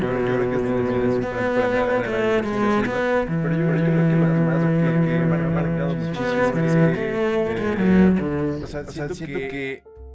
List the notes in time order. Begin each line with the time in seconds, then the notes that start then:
0.00 B2
1.22 B3
2.05 A3
2.43 G#3
2.86 B3
3.27 E3
6.14 B3
6.53 E3
6.95 A3
7.57 G#3
7.77 F#3
8.19 D3